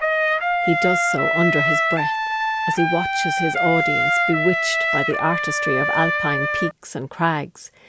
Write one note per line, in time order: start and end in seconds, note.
0.00 0.39 D#5
0.40 1.17 F5
1.17 1.96 E5
1.97 2.76 A5
2.76 3.55 G5
3.55 4.33 F5
4.33 5.12 E5
5.12 6.70 D5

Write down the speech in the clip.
He does so under his breath as he watches his audience bewitched by the artistry of alpine peaks and crags